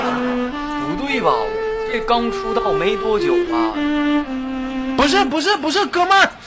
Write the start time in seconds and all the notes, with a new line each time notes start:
0.00 B3
0.51 D4
1.08 A4
2.14 G4
3.19 F4
3.46 E4
3.73 D4
4.24 C4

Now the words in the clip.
不对吧？我这刚出道没多久啊。不是不是不是，哥们儿，